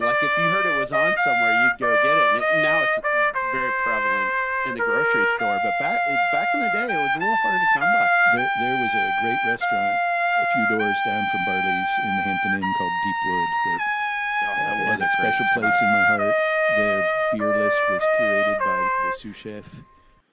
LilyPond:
\new Staff \with { instrumentName = "trumpet" } { \time 4/4 \tempo 4 = 100 d''4. dis''8 f''4 d''4 | dis''4 d''8 c''2~ c''8 | ais'4 f''2~ f''8 g''8 | a''4 f''4 g''2 |
f''2 g''2~ | g''4 ais''2 gis''4~ | gis''4 g''4 f''4 dis''4~ | dis''4 d''4 dis''4 c''4 | }